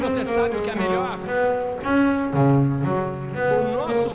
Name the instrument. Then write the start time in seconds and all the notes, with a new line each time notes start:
double bass
0.00 C4
0.26 A#3
0.52 G#3
0.76 F#3
1.27 B3
1.83 C#4
2.33 C#3
2.84 F#3
3.34 B3
3.86 A#3